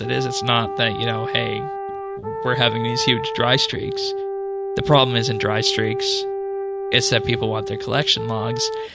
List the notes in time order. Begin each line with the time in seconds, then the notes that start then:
0.02 G4
2.23 A4
3.72 G4
8.15 A4